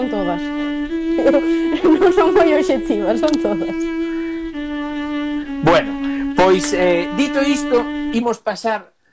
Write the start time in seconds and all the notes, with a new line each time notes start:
0.00 D4
0.89 E4
1.79 F#4
2.71 E4
4.53 D4
5.45 C#4
6.35 D4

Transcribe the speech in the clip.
son todas. Eu non son moi objetivas, son todas. Bueno, pois eh, dito isto, imos pasar